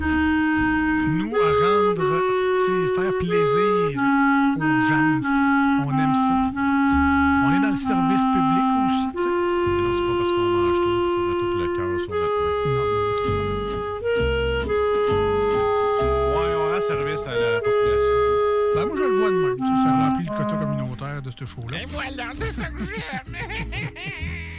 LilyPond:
\new Staff \with { instrumentName = "clarinet" } { \time 4/4 \tempo 4 = 92 dis'2 gis'4 fis'4~ | fis'4 gis'4 cis'4 dis'4 | cis'4 c'4 cis'2 | c'2 f'2~ |
f'2~ f'8 gis'4.~ | gis'4. ais'4 gis'4.~ | gis'2~ gis'8 ais'8 gis'4~ | gis'4 fis'4 c'4 gis4 | }